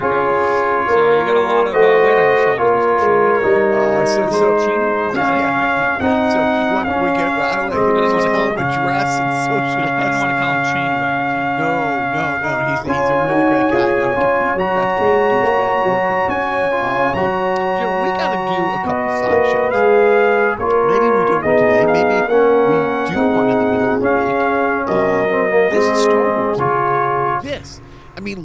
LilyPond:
<<
  \new Staff \with { instrumentName = "trumpet" } { \time 4/4 \tempo 4 = 70 cis''2 dis''4 cis''4~ | cis''4 c''4 f''4 fis''4 | f''4 dis''4 f''2~ | f''2. gis''4~ |
gis''4 ais''2 gis''4 | ais''2 dis''4 f''4 | cis''4 dis''8 f''8 fis''2 | f''4 dis''2 cis''4 | }
  \new Staff \with { instrumentName = "horn" } { \time 4/4 gis'4 ais'4 c''4 ais'4~ | ais'4 gis'2.~ | gis'1~ | gis'2. cis''4~ |
cis''1~ | cis''2 b'2 | ais'4 gis'4 ais'4 gis'4~ | gis'4 ais'4 gis'2 | }
  \new Staff \with { instrumentName = "trombone" } { \time 4/4 f'2 fis'4 f'4 | dis'2 cis'4 dis'4 | cis'4 c'4 cis'2~ | cis'2~ cis'8 dis'8 f'8 fis'8 |
gis'8 f'8 fis'2~ fis'8 f'8 | fis'2. gis'4 | f'4 dis'4 cis'4 dis'4 | cis'4. c'16 ais16 c'4 f'4 | }
  \new Staff \with { instrumentName = "tuba" } { \time 4/4 cis'4 ais4 a4 ais8 gis8 | g4 gis4 cis'4 c'4 | cis'4 gis4 cis2~ | cis2. cis'8 dis'8 |
f'8 cis'8 fis8 gis8 ais8 fis8 cis'4 | fis2 b8 ais8 gis4 | ais4 b4 ais4 c'4 | cis'4 fis4 gis4 cis4 | }
>>